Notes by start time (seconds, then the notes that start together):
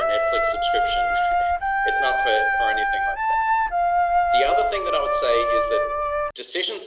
0.00 E5
0.53 F5
1.60 G5
3.15 A5
3.70 F5
4.72 D5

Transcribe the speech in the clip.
a netflix subscription it's not for for anything like that the other thing that i would say is that decisions